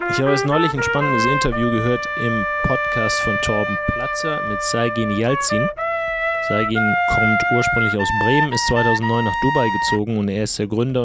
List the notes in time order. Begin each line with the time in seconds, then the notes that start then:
0.00 F4
0.25 G4
0.51 A4
0.76 A#4
1.00 C5
1.51 D5
5.26 C#5
5.48 D5
5.77 E5
6.74 F5
7.98 A5
8.50 A#5
8.75 A5
9.01 A#5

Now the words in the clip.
Ich habe jetzt neulich ein spannendes Interview gehört im Podcast von Torben Platzer mit Saigin Yalzin. Saigin kommt ursprünglich aus Bremen, ist 2009 nach Dubai gezogen und er ist der Gründer